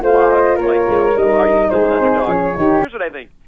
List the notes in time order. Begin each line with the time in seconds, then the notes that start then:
0.00 A3 F4 C5 F5
0.29 D#5
0.55 A#3 A#4 C#5
0.88 G#3
1.15 G3 D#4 D#5
1.69 G#3 G#4 C5
1.99 C4
2.25 F3 C#4 C#5
2.56 D#3 D#4 G4